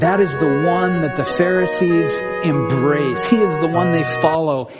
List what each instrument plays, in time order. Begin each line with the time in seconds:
0.00 tuba F#3, trombone F#4, horn A#4, trumpet C#5
0.32 tuba G#3, horn B4
0.61 tuba A#3, horn C#5
0.94 tuba F#3
1.25 tuba B3, trumpet D#5
1.55 tuba A#3, trombone D#4
1.87 tuba G#3, trombone G#4, horn B4
2.18 tuba F#3
2.51 tuba E3, trumpet C#5
3.11 tuba F#3, trombone F#4, horn A#4
3.72 tuba B2, horn B4, trumpet D#5
4.08 horn A#4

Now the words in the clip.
That is the one that the Pharisees embrace. He is the one they follow.